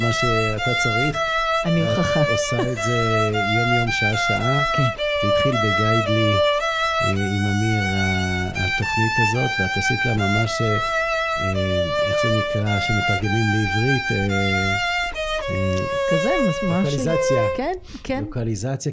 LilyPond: \new Staff \with { instrumentName = "violin" } { \time 4/4 \tempo 4 = 109 e''4 f''4 e''4 d''4~ | d''4 e''4 f''4 g''8 f''8 | e''4 d''4 e''4 d''4 | e''4 fis''2~ fis''8 g''8 |
a''4 g''4. f''8 e''4~ | e''4 d''2 f''4 | g''2 f''4. dis''8 | cis''2. c''4 | }